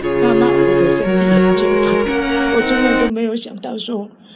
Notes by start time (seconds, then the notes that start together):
0.00 C#3 F4 G#4 C#5
1.03 F#3 F#4 A#4
1.54 G#3
2.05 A#3 C#4 F#5
2.59 C4 D#4